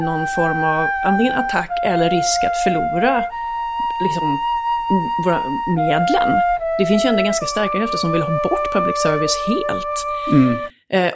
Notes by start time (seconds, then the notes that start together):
0.00 G5
1.68 F5
3.29 A#5
5.76 F5
6.59 E5
7.40 D5